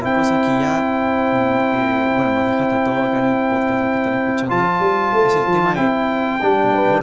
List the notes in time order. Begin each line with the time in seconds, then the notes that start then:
0.00 C4 E4 C5 G5
4.48 F3 F4 A5
4.79 G3
5.12 A3
5.46 F3
5.75 C4 E4 G5
6.41 G3 D4
6.74 B4